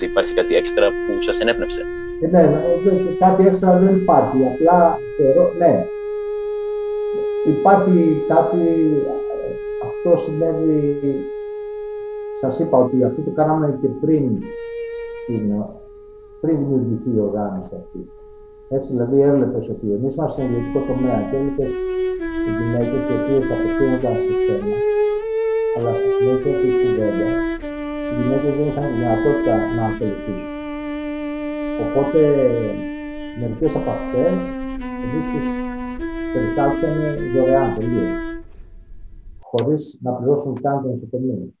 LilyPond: \new Staff \with { instrumentName = "viola" } { \time 4/4 \tempo 4 = 50 f'2 fis'4 gis'4~ | gis'1~ | gis'1 | ais'4 gis'2.~ |
gis'4 cis'4 fis'8 e'8 d'8 e'8 | fis'8 gis'8 a'8 g'8 fis'8 e'8 d'4 | e'4 d'2. | c'4 b4 e'4 f'8 e'8 | }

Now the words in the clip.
Υπάρχει κάτι έξτρα που σας ενέπνευσε; Ε, ναι, κάτι έξτρα δεν υπάρχει. Απλά θεωρώ, ναι, Υπάρχει κάτι, αυτό συνέβη, σας είπα ότι αυτό το κάναμε και πριν, την, πριν δημιουργηθεί η οργάνωση αυτή. Έτσι δηλαδή έβλεπες ότι εμείς είμαστε στον ιδιωτικό τομέα και έβλεπες γυναίκες οι οποίες απευθύνονταν σε σένα, αλλά στη συνέχεια της κουβέντα οι γυναίκες δεν είχαν τη δυνατότητα να ακολουθήσουν. Οπότε μερικές από αυτές εμείς τις περιθάλψαμε δωρεάν τελείως. Χωρίς να πληρώσουν καν το νοσοκομείο.